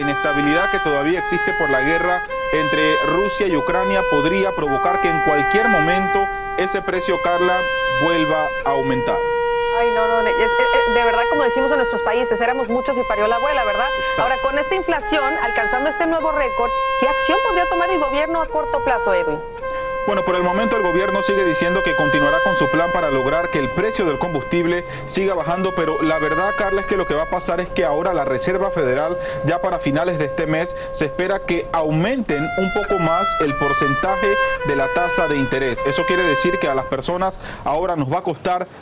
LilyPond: \new Staff \with { instrumentName = "oboe" } { \time 4/4 \tempo 4 = 52 g'4 gis'4 c''4 b'4 | g'2 c''4. ais'8~ | ais'2. c''4~ | c''4 gis'4 c''2 |
ais'4 c''2.~ | c''2 cis''2 | c''1 | f''8 e''8 d''8 c''8 b'4 c''4 | }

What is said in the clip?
inestabilidad que todavía existe por la guerra entre Rusia y Ucrania podría provocar que en cualquier momento ese precio, Carla, vuelva a aumentar. Ay, no, no, es, de verdad, como decimos en nuestros países, éramos muchos y parió la abuela, ¿verdad? Ahora, con esta inflación, alcanzando este nuevo récord, ¿qué acción podría tomar el gobierno a corto plazo, Edwin? Bueno, por el momento el gobierno sigue diciendo que continuará con su plan para lograr que el precio del combustible siga bajando, pero la verdad, Carla, es que lo que va a pasar es que ahora la Reserva Federal, ya para finales de este mes, se espera que aumenten un poco más el porcentaje de la tasa de interés. Eso quiere decir que a las personas ahora nos va a costar